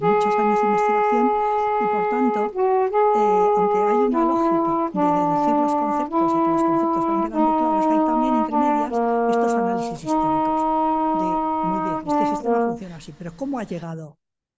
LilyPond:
\new Staff \with { instrumentName = "saxophone" } { \time 4/4 \tempo 4 = 150 gis'1~ | gis'2~ gis'16 fis'4 gis'8.~ | gis'2~ gis'16 e'4.~ e'16~ | e'16 d'2. e'8.~ |
e'2~ e'16 dis'4.~ dis'16~ | dis'4~ dis'16 d'4 ais4.~ ais16~ | ais4 dis'2.~ | dis'2 d'4 ais4 | }